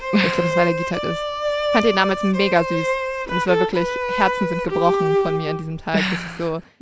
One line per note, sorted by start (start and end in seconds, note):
0.00 0.92 C5
0.92 2.33 D5
2.33 3.26 C5
3.28 3.47 B4
3.47 3.70 A4
3.74 4.67 B4
4.69 5.62 G4